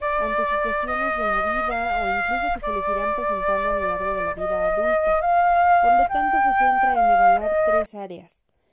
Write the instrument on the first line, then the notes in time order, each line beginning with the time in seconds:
flute
0.00 D5
0.87 D#5
1.70 F5
2.62 D5
4.37 D#5
5.21 F5
6.09 G5
6.95 F5
7.40 D#5